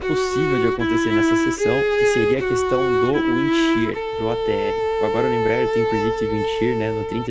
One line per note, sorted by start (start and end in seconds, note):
0.02 0.79 F#4
0.79 1.57 E4
1.57 2.36 G#4
2.40 3.13 F#4
3.13 3.92 E4
3.94 7.27 A4